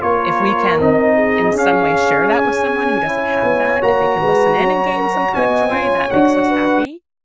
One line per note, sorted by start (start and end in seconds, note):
0.00 0.78 A#3
0.00 0.76 F4
0.00 1.15 A#4
0.00 0.77 C#5
0.79 1.52 C4
0.79 1.54 D#4
0.79 1.57 D#5
1.15 3.04 G#4
1.52 3.42 C#4
1.52 3.05 C#4
1.52 2.31 F5
2.31 3.82 G#5
3.05 3.81 E4
3.05 4.19 C#5
3.43 3.81 B3
3.81 4.21 A#3
3.81 5.69 F#4
3.81 5.34 A#5
4.19 4.57 G#3
4.19 4.57 B4
4.57 5.33 F#3
4.57 4.96 C#5
4.96 5.12 A#4
5.12 5.31 C#5
5.34 5.72 B3
5.34 5.73 D#5
5.34 6.10 G#5
5.69 6.10 C#4
5.69 6.07 F4
5.69 6.48 C#5
6.10 6.85 D4
6.10 6.85 F#4
6.10 6.85 F#5
6.48 6.85 B4